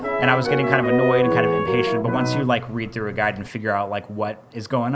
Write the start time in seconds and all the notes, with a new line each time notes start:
0.00 C#4 E4 G#4 E5
0.42 A#3 C#4 F#4 F#5
0.62 E5
0.82 B3 D#5
1.21 E3 G#4 C#5
1.64 F#3 A#3 F#4
1.86 E4
2.03 B2 F#3 D#4 B4